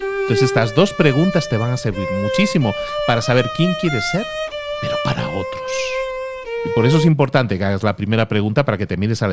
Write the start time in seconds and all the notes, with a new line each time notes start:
0.00 G4
0.61 D5
1.93 C5
2.61 D5
3.22 D#5
3.86 F5
4.17 D#5
4.50 D5
5.16 C5
6.45 A#4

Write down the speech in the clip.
Entonces estas dos preguntas te van a servir muchísimo para saber quién quieres ser, pero para otros. Y por eso es importante que hagas la primera pregunta para que te mires al